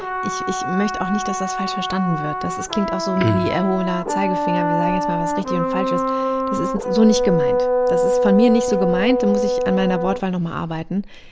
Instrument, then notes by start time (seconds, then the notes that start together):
trombone
0.00 F#4
2.69 E4
4.07 D4
5.44 C4
6.81 B3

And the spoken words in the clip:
Ich, ich möchte auch nicht, dass das falsch verstanden wird. Das, das klingt auch so mhm. wie erhobener Zeigefinger. Wir sagen jetzt mal, was richtig und falsch ist. Das ist so nicht gemeint. Das ist von mir nicht so gemeint. Da muss ich an meiner Wortwahl nochmal arbeiten.